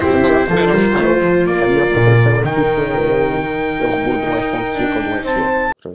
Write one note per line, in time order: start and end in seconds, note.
0.00 0.48 C4
0.00 0.47 E4
0.00 0.49 G4
0.00 1.46 C5
0.47 0.70 F3
0.47 2.42 F4
0.47 0.72 A4
0.70 0.95 G3
0.70 0.96 A#4
0.97 1.21 A3
0.97 1.48 C5
1.21 1.46 F3
1.46 1.94 A#3
1.46 5.23 A#4
1.46 2.44 D5
1.94 2.43 A#2
2.43 4.26 D#3
2.43 5.72 D#4
2.43 5.25 G5
4.27 4.74 D#4
4.74 5.23 D4
5.23 5.72 C4
5.23 5.72 C5
5.23 5.72 A5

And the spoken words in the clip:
só, a melhor comparação, a melhor comparação é tipo é, um, é o rebordo de um iPhone 5 ou de um SE, por,